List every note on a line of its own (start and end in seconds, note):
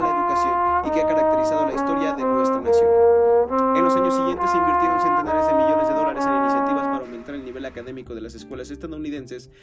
0.00 0.84 F4
0.84 1.72 D#4
1.73 2.17 C#4
2.17 2.61 C4
2.61 3.47 A#3
3.47 4.36 C4
4.36 5.25 F4
5.26 6.14 D#4
6.14 7.02 C#4